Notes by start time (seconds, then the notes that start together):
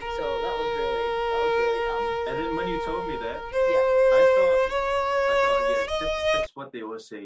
0.00 A#4
3.52 C5
4.70 C#5
5.87 D#5